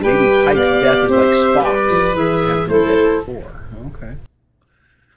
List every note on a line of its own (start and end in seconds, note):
0.00 0.54 G3
0.00 2.15 G4
0.00 0.56 B4
0.00 0.54 G5
0.54 1.08 B3
0.54 1.09 D5
0.54 1.08 F5
1.08 1.61 C4
1.08 1.60 C5
1.08 1.64 E5
1.60 1.87 G3
1.60 2.67 B4
1.60 2.16 D5
1.90 2.13 F3
2.13 2.67 E3
2.13 2.69 G#4
2.13 2.68 E5
2.68 3.21 A3
2.68 3.22 E4
2.68 3.26 A4
2.68 3.22 C5